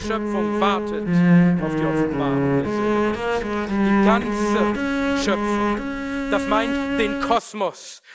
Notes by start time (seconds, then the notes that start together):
0.02 G#3
1.06 F3
1.59 D#3
2.12 C#3
2.64 G#3
3.14 A#3
3.42 G#3
3.68 G3
4.23 G#3
4.75 C#4
5.25 G#3
5.77 C#4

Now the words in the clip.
Schöpfung wartet auf die Offenbarung der Söhne Gottes. Die ganze Schöpfung. Das meint den Kosmos,